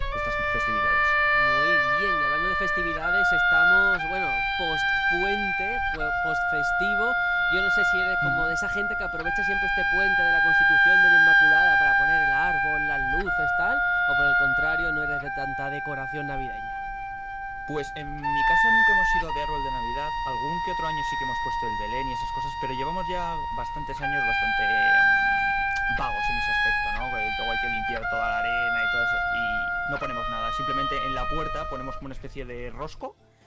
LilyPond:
\new Staff \with { instrumentName = "oboe" } { \time 4/4 \tempo 4 = 60 d''2. f''4 | g''2 f''2~ | f''4~ f''16 g''2~ g''8.~ | g''4~ g''16 f''2 g''8.~ |
g''2~ g''16 a''4 ais''8.~ | ais''1 | g''2 gis''4 g''4 | f''2 dis''2 | }